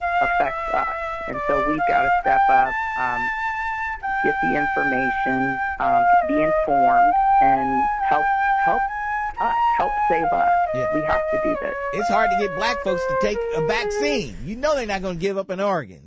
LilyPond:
\new Staff \with { instrumentName = "flute" } { \time 4/4 \tempo 4 = 135 f''4 e''2 d''4 | f''4 g''4 a''2~ | a''4 g''2.~ | g''4 f''4 dis''4 f''4 |
g''4 gis''4 g''2 | gis''4 ais''4 gis''4 f''4 | dis''2 cis''4 f''4 | cis''4 c''4 ais'4 gis'4 | }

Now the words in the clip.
affects us. And so we've got to step up, um, get the information, um, be informed, and help help us, help save us. Yeah. We have to do this. It's hard to get black folks to take a vaccine. You know they're not going to give up an organ.